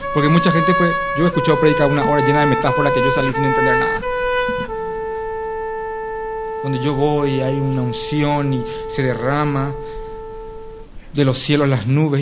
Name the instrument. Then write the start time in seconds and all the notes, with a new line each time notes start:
oboe
0.00 C#5
1.33 B4
1.99 A4
2.65 B4
3.33 A4
4.01 B4
4.68 A4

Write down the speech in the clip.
Porque mucha gente, pues, yo he escuchado predicar una hora llena de metáforas que yo salí sin entender nada donde yo voy hay una unción y se derrama de los cielos las nubes.